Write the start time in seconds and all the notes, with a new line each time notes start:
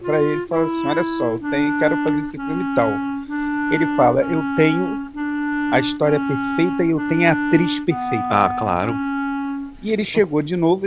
0.00 F4
0.48 E4
1.40 D4
2.35 C#4
3.26 D4
4.17 C#4
5.14 D4
5.99 C#4
6.94 D4
7.86 B3
8.79 C#4